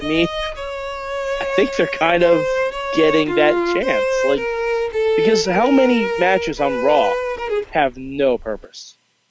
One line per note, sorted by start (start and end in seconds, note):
0.00 0.55 D#5
0.55 2.19 C#5
2.19 2.71 C5
2.71 3.26 C#5
3.27 3.81 F4
3.81 4.36 C5
4.36 4.90 A#4
4.92 5.44 A4
5.44 6.53 A#4
6.57 7.37 B4
7.37 7.49 A#4
7.49 7.63 G#4